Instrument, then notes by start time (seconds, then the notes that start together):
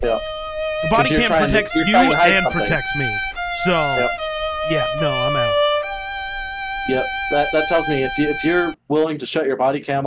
violin
0.03 D#5
1.69 F5
2.49 G5
3.35 F5
4.18 D#5
4.99 D5
5.83 G5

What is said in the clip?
Yeah. The body cam to- protects you to hide and something. protects me. So Yep. yeah, no, I'm out. Yeah, that that tells me if you if you're willing to shut your body cam